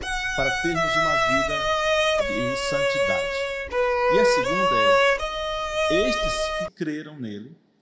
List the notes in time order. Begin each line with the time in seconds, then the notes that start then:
0.02 F#5
0.74 E5
1.48 D#5
2.19 C#5
3.71 B4
4.43 C#5
5.19 D#5